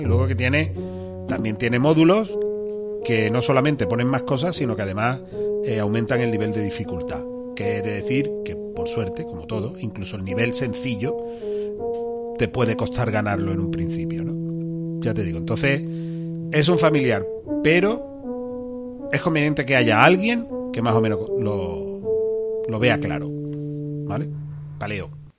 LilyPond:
\new Staff \with { instrumentName = "tuba" } { \time 4/4 \tempo 4 = 79 fis,4 fis2 gis4 | ais4 b4 fis4 gis4 | ais4 b4 ais8 gis4 ais8~ | ais8 fis4 b4 ais8 gis8 ais8~ |
ais8 b4 e2~ e8~ | e2 a4 d'8 cis'8 | b4 cis'4 d'8 cis'8 b8 a8 | g4 a4 d2 | }